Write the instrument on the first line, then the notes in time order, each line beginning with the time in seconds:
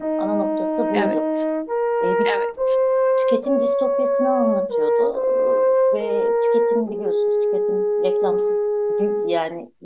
horn
0.00 D#4
1.67 A#4
2.57 C5
3.43 C#5
4.69 A#4
5.14 C5
5.99 A#4
6.86 G#4